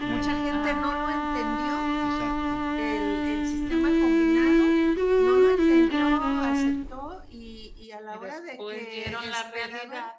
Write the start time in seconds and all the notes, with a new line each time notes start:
0.00 D4
3.71 E4
4.96 F#4
5.58 E4
5.91 D4
6.20 C#4